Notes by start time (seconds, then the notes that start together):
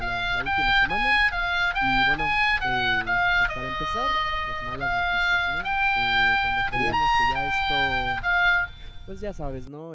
0.00 F5
0.45 G5
0.88 G#5
1.31 F5
1.74 G5
2.18 G#5
2.60 F#5
3.06 F5
3.48 D#5
4.79 F5
5.63 G5
6.71 G#5
6.92 A#5
7.35 G5
8.23 F5